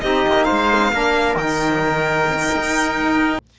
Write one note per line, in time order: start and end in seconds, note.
0.00 0.26 C4
0.00 0.92 D#4
0.00 0.45 G4
0.00 0.44 D#5
0.27 0.50 A#3
0.44 0.91 C5
0.44 1.35 F5
0.50 0.92 G#3
0.92 1.35 A#3
0.92 1.37 D4
0.92 3.39 A#4
1.35 2.49 D#3
1.35 3.39 D#4
1.35 3.39 G5
2.51 3.39 D#4